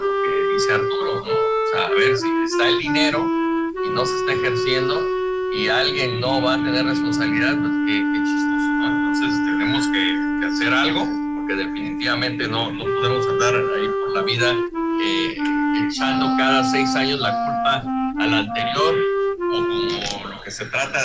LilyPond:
\new Staff \with { instrumentName = "clarinet" } { \time 4/4 \tempo 4 = 96 g'2 a'4 g'8 e'8 | f'8 d'8 e'4 fis'2~ | fis'2 d'2~ | d'1~ |
d'1~ | d'8 g'2~ g'8 f'8 e'8~ | e'8 d'4 c'2 ais8~ | ais8 c'8 d'8 ais8 g'4 f'4 | }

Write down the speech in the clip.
lo que dice Arturo, ¿no? O sea, a ver, si está el dinero y no se está ejerciendo y alguien no va a tener responsabilidad, pues qué, qué chistoso, ¿no? Entonces tenemos que, que, hacer algo, porque definitivamente no, no podemos andar ahí por la vida eh, echando cada seis años la culpa al anterior o como lo que se trata